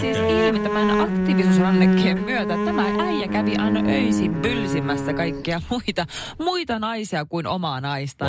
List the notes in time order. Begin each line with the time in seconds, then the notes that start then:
0.00 A3
0.54 G#3
1.07 F#3
2.18 G#3
3.27 G#2
4.32 C#3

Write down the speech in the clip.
siis ilmi tämän aktiivisuusrannekkeen myötä, että tämä äijä kävi aina öisin bylsimässä kaikkia muita, muita naisia kuin omaa naistaan.